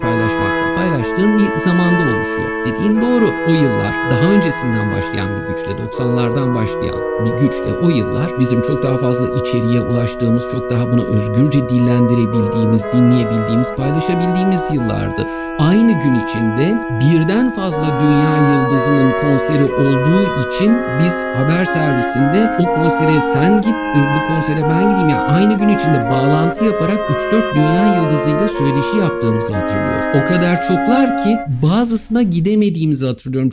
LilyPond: <<
  \new Staff \with { instrumentName = "flute" } { \time 4/4 \tempo 4 = 61 b'4 cis''2 b'4~ | b'2. dis''4~ | dis''1~ | dis''4 e''4 fis''4 gis''4~ |
gis''2 fis''4 e''4 | dis''2 f''4. fis''8 | gis''4 fis''4 f''4 dis''4 | f''8 dis''8 cis''4 dis''4 f''4 | }
  \new Staff \with { instrumentName = "oboe" } { \time 4/4 gis'4 a'2 gis'4~ | gis'2 b'2~ | b'1~ | b'1~ |
b'2 cis''2 | b'4 gis'2 ais'4 | c''4 ais'4 gis'8 ais'8 c''4~ | c''4 ais'4 gis'2 | }
  \new Staff \with { instrumentName = "clarinet" } { \time 4/4 e'1~ | e'2 fis'2~ | fis'1~ | fis'4 gis'4 fis'4 e'4~ |
e'2 cis'4 fis'4~ | fis'2 f'8 dis'8 cis'4 | dis'4 cis'8 dis'8 f'8 g'8 gis'8 fis'8 | f'2 dis'4 cis'4 | }
  \new Staff \with { instrumentName = "bassoon" } { \time 4/4 e4 a2 e4~ | e2 dis8 e8 dis8 cis8 | b,1 | b8 ais8 gis4 dis'4 e'4~ |
e'2 ais2 | b4 c'4 cis'8 c'8 ais4 | gis4 ais8 c'8 cis'4 gis4 | a4 ais4 c'4 cis'4 | }
>>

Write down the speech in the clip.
paylaşmaksa paylaştığın bir zamanda oluşuyor. Dediğin doğru. O yıllar daha öncesinden başlayan bir güçle, 90'lardan başlayan bir güçle o yıllar bizim çok daha fazla içeriye ulaştığımız, çok daha bunu özgürce dillendirebildiğimiz, dinleyebildiğimiz, paylaşabildiğimiz yıllardı. Aynı gün içinde birden fazla dünya yıldızının konseri olduğu için biz haber servisinde o konsere sen git, bu konser konsere ben gideyim ya yani aynı gün içinde bağlantı yaparak 3-4 dünya yıldızıyla söyleşi yaptığımızı hatırlıyor. O kadar çoklar ki bazısına gidemediğimizi hatırlıyorum.